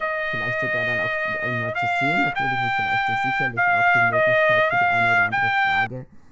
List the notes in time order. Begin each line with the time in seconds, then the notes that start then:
0.00 D#5
1.74 F5
2.35 G5
3.56 F5
4.12 D#5
4.70 F5
5.31 G5